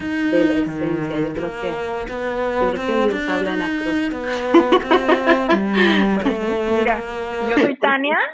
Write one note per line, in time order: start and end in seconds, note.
0.00 0.66 D#4
0.66 1.35 D#3
1.38 2.07 A#3
2.08 2.76 B3
2.76 3.10 C4
3.11 3.45 D4
3.45 4.11 D#4
4.11 4.80 B3
4.82 5.50 C4
5.50 6.19 G3
6.22 6.88 A3
6.88 7.57 A#3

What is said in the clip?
de la esencia. Yo creo que, yo creo que Dios habla en acróstico. Pues sí, mira, yo soy Tania,